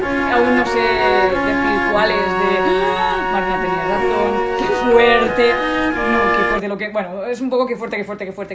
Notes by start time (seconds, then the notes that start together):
0.00 C#4 F4 C#5 G#5
0.35 B3
0.64 A#3 F#4 A#5
0.97 B3
1.30 C#4 F4 G#5
1.94 F#3 F#4 A#5
3.97 A#3
4.61 B3 D#5
4.96 D5
5.25 F4 D#5 G#5
5.58 D#4
5.92 A#3 F4 D5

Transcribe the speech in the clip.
aún no sé decir cuáles, de "Ah, Marina tenía razón, qué fuerte, no, qué fuerte lo que, bueno, es un poco qué fuerte, qué fuerte, qué fuerte,